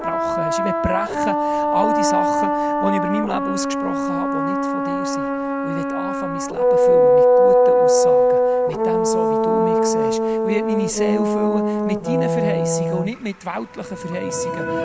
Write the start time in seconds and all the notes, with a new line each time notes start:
0.00 E4
1.10 D4
3.30 C#4
6.54 B3
8.74 A3
10.92 G#3
12.00 E3